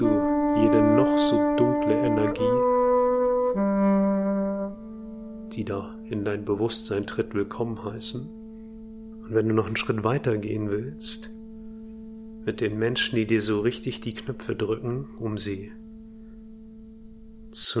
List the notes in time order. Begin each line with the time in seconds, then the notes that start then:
0.00 D4
2.36 B3
3.53 G3
4.71 A3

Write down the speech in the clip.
du jede noch so dunkle Energie, die da in dein Bewusstsein tritt, willkommen heißen. Und wenn du noch einen Schritt weiter gehen willst, mit den Menschen, die dir so richtig die Knöpfe drücken, um sie zu